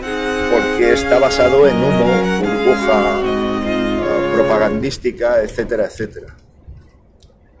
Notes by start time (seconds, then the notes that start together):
0.00 C4 D#4 G#4 F#5
0.81 C#4 F5
1.62 F#3 A#4 D#5
2.05 F5
2.23 F#5
2.43 G#3 G#4 F5
2.81 F#4
3.19 G#2 C4
3.25 D#5
3.63 F4
4.02 C#3 G#3 C#5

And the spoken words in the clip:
porque está basado en humo, burbuja, ah, propagandística, etcétera, etcétera.